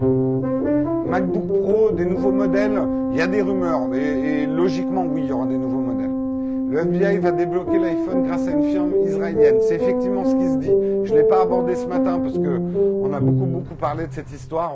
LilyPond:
\new Staff \with { instrumentName = "tuba" } { \time 4/4 \tempo 4 = 141 c4 c'8 d'8 e'8 c'8 f8 g8 | a8 f8 c'2.~ | c'1~ | c'1 |
f4 f'4 e'4 c'4 | d'4 g4 a4 b4 | c'4 g4 a4 b4 | c'4 f4 g4 c4 | }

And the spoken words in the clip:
MacBook Pro, des nouveaux modèles, il y a des rumeurs, et logiquement oui, il y aura des nouveaux modèles. Le FBI va débloquer l'iPhone grâce à une firme israélienne. C'est effectivement ce qui se dit. Je l'ai pas abordé ce matin parce que on a beaucoup beaucoup parlé de cette histoire.